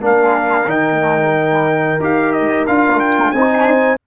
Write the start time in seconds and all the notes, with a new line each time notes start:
0.00 A#3 D4 A#4 F5
0.65 D#3 D#4 G5
1.99 D#4 G4 F5
2.32 D#5
2.66 D4 F4 F5
2.99 G5
3.31 C4 D#4 C5 G#5